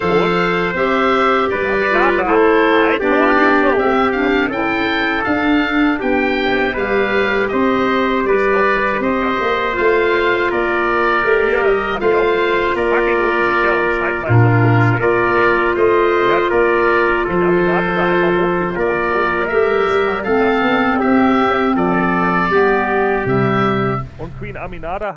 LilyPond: <<
  \new Staff \with { instrumentName = "oboe" } { \time 4/4 \tempo 4 = 80 f''4 e''4 d''4 c''4 | d''4 e''8 f''8 g''4 f''4 | g''4 f''4 dis''4 d''4 | dis''4 f''4 d''4. dis''8 |
f''4 d''2 ais'4 | d''4 dis''4 d''4 c''4~ | c''4 d''4 e''4 f''4 | e''4 d''2 e''4 | }
  \new Staff \with { instrumentName = "trumpet" } { \time 4/4 c''2 b'4 a'4 | g'2 a'2 | g'4 b'4 c''4 b'4 | c''2 ais'2 |
c''4 ais'2 f'4 | ais'4 c''4 ais'4 a'4~ | a'4 ais'2 a'4 | g'4 a'4 g'2 | }
  \new Staff \with { instrumentName = "clarinet" } { \time 4/4 a'4 g'4. f'8 e'4 | d'4 c'8 d'8 e'4 d'4~ | d'4 g'2.~ | g'4 f'2 g'4 |
f'2. d'4 | f'1~ | f'2 g'4 c'4~ | c'2 b4 g4 | }
  \new Staff \with { instrumentName = "tuba" } { \time 4/4 f4 c'4 g4 a4 | b4 c'4 cis'4 d'4 | b4 g4 c'4 g4 | c'8 ais8 a4 ais4 a8 g8 |
a4 ais2 ais,4 | ais4 a4 ais4 f4~ | f4 ais4 a8 g8 a8 b8 | c'4 f4 g4 c4 | }
>>